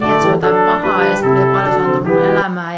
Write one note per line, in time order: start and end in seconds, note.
0.00 0.20 D3
0.00 0.40 A3
0.00 0.20 F#4
0.00 0.39 D5
0.20 0.40 E3
0.20 0.41 G4
0.40 0.82 F#3
0.40 1.22 D4
0.40 0.82 A4
0.82 1.23 G3
0.82 1.64 G4
0.82 1.21 B4
1.21 1.63 C3
1.21 1.63 E4
1.21 2.03 A4
1.63 2.04 D3
1.63 1.82 D4
1.63 2.02 F#4
1.82 2.03 C4
2.02 2.42 E3
2.02 2.42 B3
2.02 2.23 G4
2.02 2.42 G4
2.25 2.42 F#4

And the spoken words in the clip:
niin, että se on jotain pahaa ja sitten miten paljon se on antanut mun elämää